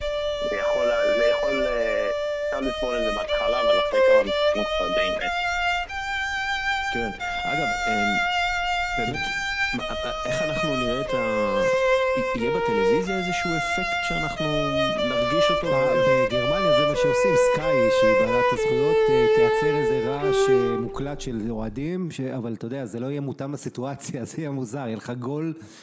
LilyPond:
\new Staff \with { instrumentName = "violin" } { \time 4/4 \tempo 4 = 92 d''1 | dis''4 d''4 c''8 d''8 dis''4 | f''4 g''2 f''4~ | f''2 g''4 dis''4~ |
dis''4 c''2 ais'4 | f''2 dis''4 d''4 | c''4 d''4 b'4 c''4 | b'8 a'2~ a'8 g'4 | }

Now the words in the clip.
זה יכול, זה יכול, אפשר לסבול את זה בהתחלה, אבל אחרי כמה משחקים כבר די מת. כן, אגב, באמת, כן. איך אנחנו נראה את ה... יהיה בטלוויזיה איזשהו אפקט שאנחנו נרגיש אותו? בגרמניה זה מה שעושים, סקאי שהיא בעלת הזכויות אה, תייצר איזה רעש אה, מוקלט של אוהדים, אבל אתה יודע זה לא יהיה מותאם לסיטואציה, זה יהיה מוזר, יהיה לך גול